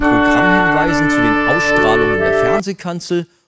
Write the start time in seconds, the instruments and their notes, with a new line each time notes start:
0.00 bassoon D4, clarinet D4, oboe F#4, flute A4
0.86 bassoon D3, oboe A4, flute D5
1.74 clarinet F#4
2.17 clarinet G4, flute E5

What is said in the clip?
Programmhinweisen zu den Ausstrahlungen der Fernsehkanzel